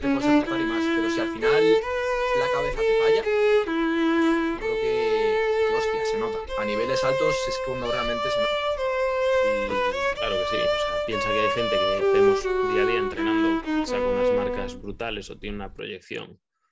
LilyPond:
\new Staff \with { instrumentName = "violin" } { \time 4/4 \tempo 4 = 130 cis'8 d'8 e'2 a'4 | b'2 a'4 gis'4 | e'2 a'2~ | a'2 c''2~ |
c''4 d''2 c''4~ | c''4 b'8 cis''8 d''2 | cis''4 d''4 g'4 fis'4~ | fis'8 e'4 dis'8 b2 | }